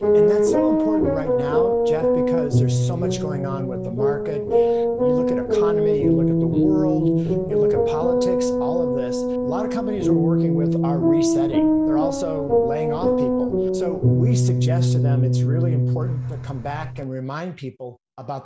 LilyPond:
\new Staff \with { instrumentName = "tuba" } { \time 4/4 \tempo 4 = 120 gis4 dis'4 cis'8 b8 ais4 | b4 b,4 fis2 | gis4 ais4 b4 gis4 | e4 dis4 e8 fis8 gis8 ais8 |
b1 | e2 e'4 dis'4 | cis'4 ais4 b4 fis4 | b,1 | }